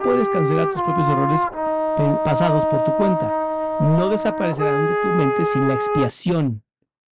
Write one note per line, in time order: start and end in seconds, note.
0.00 0.76 G4
0.76 1.52 F4
1.52 4.56 D#4
4.58 6.10 G#4